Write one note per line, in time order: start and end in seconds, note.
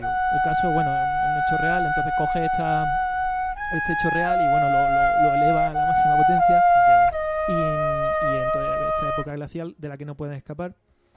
0.00 3.56 F#5
3.56 4.26 G#5
4.26 5.69 F5
5.71 6.39 F#5
6.39 7.10 F5
7.11 9.25 D#5